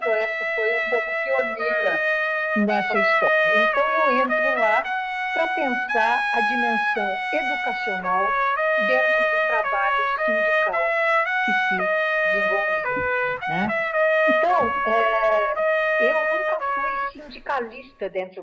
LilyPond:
\new Staff \with { instrumentName = "trumpet" } { \time 4/4 \tempo 4 = 112 e''2. dis''4~ | dis''4 fis''8 e''8 dis''4 cis''4 | dis''8 e''8 fis''2 gis''4~ | gis''4 fis''2 cis''4 |
dis''2 cis''4 dis''4 | e''4 fis''4 dis''2 | b'4 fis''8 e''8 dis''4 cis''4~ | cis''4 dis''2 cis''4 | }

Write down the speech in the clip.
Floresta foi um pouco pioneira nessa história. Então eu entro lá para pensar a dimensão educacional dentro do trabalho sindical que se desenvolvia. Né? Então, é, eu nunca fui sindicalista dentro